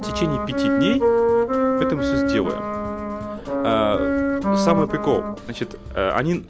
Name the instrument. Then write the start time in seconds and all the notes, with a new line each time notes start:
bassoon
0.00 G#3
0.48 C#4
0.99 A#3
1.46 C4
1.94 C#4
2.42 G#3
3.45 C#3
3.92 C#4
4.42 G3
4.86 G#3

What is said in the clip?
течение пяти дней это мы все сделаем. А, самый прикол, значит, э, они